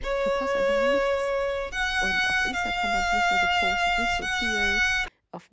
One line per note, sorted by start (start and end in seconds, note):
0.03 1.71 C#5
1.71 2.53 F#5
2.53 4.21 F5
4.21 5.06 F#5